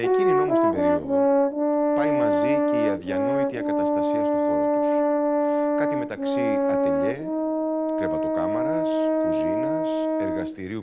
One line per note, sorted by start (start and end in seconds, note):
0.02 0.48 F#4
0.48 0.74 E4
0.76 1.01 D4
1.02 1.51 C#4
1.51 3.02 D4
3.02 3.52 C#4
3.54 6.14 D4
6.14 7.15 C#4
7.16 10.56 D#4